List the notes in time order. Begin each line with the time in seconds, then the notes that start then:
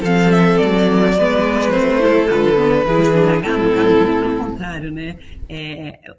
0.00 F3 C4 A4 F5
0.31 E5
0.57 F#3 D5
1.18 G#3 B3 B4
1.70 A3 C4 C5
1.99 E4 A4
2.30 D3 F4 B4
2.56 B3
2.85 E3 E4 G#4
3.13 D4
3.42 A2 C4 E4 A4